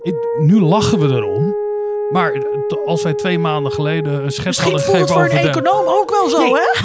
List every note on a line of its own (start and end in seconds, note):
0.00 0.49 A#4
0.49 4.52 G#4
4.54 5.55 C#5
5.55 6.05 C5
6.05 6.81 A#4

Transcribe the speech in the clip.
Nu lachen we erom. Maar als wij twee maanden geleden een schets Misschien hadden gegeven voor een over econoom ook wel zo, nee, hè?